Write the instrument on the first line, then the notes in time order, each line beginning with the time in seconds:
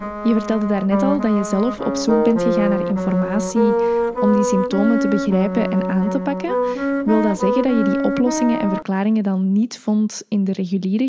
bassoon
0.00 G#3
0.90 G3
1.18 G#3
1.77 C#3
2.06 D#3
2.34 F3
2.94 F#3
3.53 A#3
4.14 B3
4.69 C#4
5.30 F#3
6.45 B3
6.74 C#4
7.06 D#4
7.38 B3
7.65 C#4
8.24 D#4